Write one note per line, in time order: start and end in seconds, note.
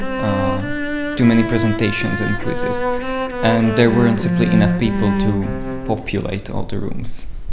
0.00 0.59 C4
0.59 1.19 D4
1.20 1.80 E4
1.80 2.40 F4
2.43 3.01 B3
3.01 3.30 C4
3.30 3.60 B3
3.60 3.86 A3
3.86 4.16 G3
4.22 4.81 F3
4.81 5.40 G3
5.40 6.00 C3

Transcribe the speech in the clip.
uh, too many presentations and quizzes, and there weren't simply enough people to populate all the rooms.